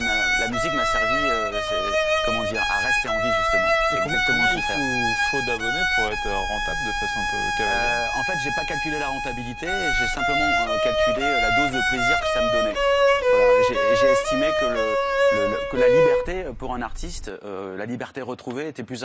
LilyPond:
\new Staff \with { instrumentName = "violin" } { \time 4/4 \tempo 4 = 118 fis''4 e''2 dis''4~ | dis''4 gis''4 e''2 | fis''4 gis''2 fis''4 | gis''1~ |
gis''2. fis''4 | f''4 dis''4 f''4 fis''8 f''8 | dis''4 cis''4 b'4 cis''4 | dis''4 cis''2 b'4 | }